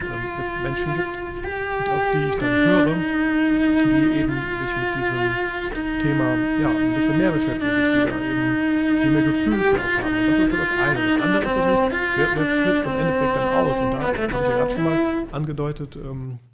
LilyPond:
\new Staff \with { instrumentName = "cello" } { \time 4/4 \tempo 4 = 126 f'2. g'4~ | g'4 d'4 dis'2~ | dis'4 f'2. | dis'1 |
d'4 dis'2. | g'8 f'8 dis'4 f'4 dis'8 d'8 | c'4 f'4 d'4 c'4~ | c'4. b16 a16 b4 e'4 | }